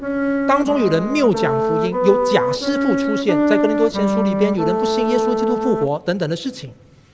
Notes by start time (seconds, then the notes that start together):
0.00 C#4
0.65 G#3
1.31 A3
1.91 B3
2.60 C#4
3.26 D4
3.93 G3
4.57 A3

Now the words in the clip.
当中有人谬讲福音，有假师傅出现在哥林多前书里边，有人不信耶稣基督复活等等的事情，